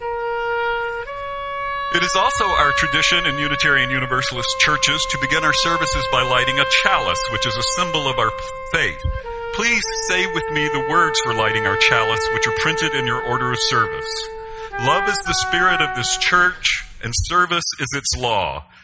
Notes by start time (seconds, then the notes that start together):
0.00 A#4
1.05 C#5
4.34 C5
9.23 A#4
9.82 A4
14.70 G4
15.23 F#4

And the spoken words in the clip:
It is also our tradition in Unitarian Universalist churches to begin our services by lighting a chalice, which is a symbol of our faith. Please say with me the words for lighting our chalice, which are printed in your order of service. Love is the spirit of this church, and service is its law.